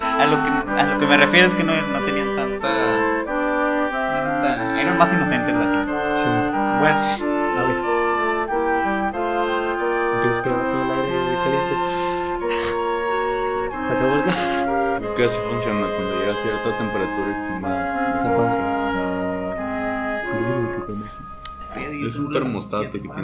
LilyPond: <<
  \new Staff \with { instrumentName = "flute" } { \time 4/4 \tempo 4 = 92 a'4 b'8 c''8 d''2 | c''4 d''4 e''8 f''8 g''4~ | g''4 fis''4 g''4 a''4~ | a''4 g''4 f''8 g''4.~ |
g''4 a''2 ais''4~ | ais''4 gis''4 f''4 dis''4~ | dis''4 gis''2 f''4~ | f''4 dis''2 cis''4 | }
  \new Staff \with { instrumentName = "oboe" } { \time 4/4 e'8 fis'8 g'8 a'8 b'2 | a'4 g'2 a'4~ | a'8 ais'8 c''4 ais'4 a'4 | d''4 g'4 c''4 d''4 |
c''2. cis''4~ | cis''4 c''4 gis'8 ais'8 c''4~ | c''2. gis'4 | ais'2 gis'2 | }
  \new Staff \with { instrumentName = "clarinet" } { \time 4/4 c'4 d'2 g'4 | e'4 d'4 c'8 d'8 e'4 | d'2. f'4~ | f'4 e'4 f'2 |
e'4 f'2. | fis'4 dis'4 f'8 g'8 gis'4~ | gis'2 dis'4 cis'4~ | cis'2 c'4 f'4 | }
  \new Staff \with { instrumentName = "bassoon" } { \time 4/4 a4 g2. | a4 b4 c'4 cis'4 | d'4 d4 g4 d'8 c'8 | ais8 a8 ais8 g8 a4 ais4 |
c'4 f2 ais4~ | ais4 c'4 cis'4 gis4~ | gis2. cis'8 c'8 | ais8 gis8 fis4 gis4 cis4 | }
>>